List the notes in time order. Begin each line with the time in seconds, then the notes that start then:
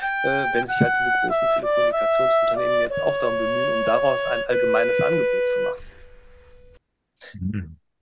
0.00 G5
0.67 F#5
1.29 E5
1.62 D5
1.91 E5
2.55 D5
2.89 C#5
4.48 B4